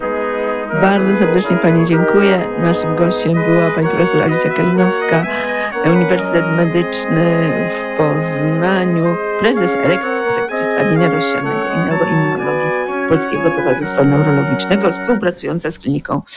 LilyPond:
<<
  \new Staff \with { instrumentName = "trumpet" } { \time 4/4 \tempo 4 = 126 gis'4. ais'8 b'4 ais'8 b'16 cis''16 | ais'4 gis'2 dis''4 | fis''4 dis''8 e''8 fis''4 gis''4 | fis''4 dis''2.~ |
dis''1 | f''4 fis''4 gis''4 f''4 | fis''4 a''4 gis''4. fis''8 | gis''4 fis''2. | }
  \new Staff \with { instrumentName = "trumpet" } { \time 4/4 dis'2 gis'2 | g'4 dis'2 b'4 | cis''4 b'4 cis''8 dis''8 e''8 dis''8 | cis''8 b'8 ais'4 gis'2~ |
gis'2. c''4 | cis''2 dis''4 cis''4~ | cis''2 d''4 cis''4~ | cis''8 b'8 ais'2. | }
  \new Staff \with { instrumentName = "horn" } { \time 4/4 b4. ais8 b4 e'4 | dis'8 cis'8 b2 gis'4 | fis'2. b4 | cis'2 c'2~ |
c'2. gis'4~ | gis'4 ais'4 gis'2 | cis'4 fis'2. | f'4 cis'2. | }
  \new Staff \with { instrumentName = "bassoon" } { \time 4/4 gis4. fis8 e8 dis8 cis8 ais,8 | dis4 gis,2 gis4 | ais4 b4 ais4 gis4 | ais4 fis4 gis2~ |
gis1 | cis'4 c'8 ais8 c'4 cis'4 | a8 gis8 fis4 b4 cis'4 | cis4 fis2. | }
>>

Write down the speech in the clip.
Bardzo serdecznie Pani dziękuję. Naszym gościem była Pani profesor Alicja Kalinowska, Uniwersytet Medyczny w Poznaniu, prezes EREKT sekcji stwardnienia rozsianego i neuroimmunologii Polskiego Towarzystwa Neurologicznego, współpracująca z kliniką